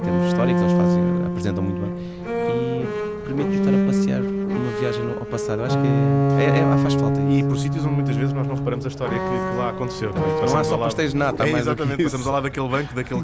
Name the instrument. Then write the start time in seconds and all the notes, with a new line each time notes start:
double bass
0.00 F3
2.25 A#3
2.82 G#3
3.41 G3
4.53 G#3
5.67 C#3
9.08 F#3
10.17 D#3